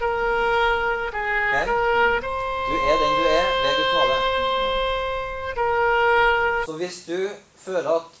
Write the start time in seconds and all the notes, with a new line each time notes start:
0.00 A#4
1.12 G#4
1.65 A#4
2.22 C5
5.56 A#4